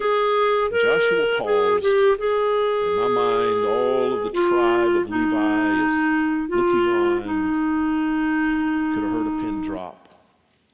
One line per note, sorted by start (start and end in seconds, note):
0.00 0.70 G#4
0.70 1.43 A#4
1.44 1.80 G#4
1.81 2.17 G4
2.18 4.33 G#4
4.33 5.05 F4
5.08 6.48 D#4
6.48 7.20 F4
7.25 9.78 D#4